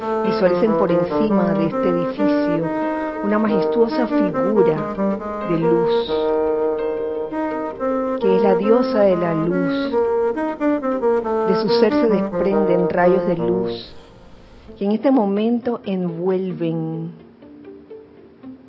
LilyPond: \new Staff \with { instrumentName = "bassoon" } { \time 4/4 \tempo 4 = 139 a4 f8 e8 f8 d8 g4 | c'4 d'4 dis'2 | dis4 dis'8 d'8 c'8 ais8 gis8 g8 | gis4 ais4 dis2~ |
dis4 dis'4 c'4 ais4 | c'4 gis4 cis'4 ais4 | dis'8 d'8 c'8 ais8 a4 ais8 d'8 | g8 f8 dis4 f4 ais,4 | }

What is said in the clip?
Visualicen por encima de este edificio una majestuosa figura de luz, que es la diosa de la luz. De su ser se desprenden rayos de luz que en este momento envuelven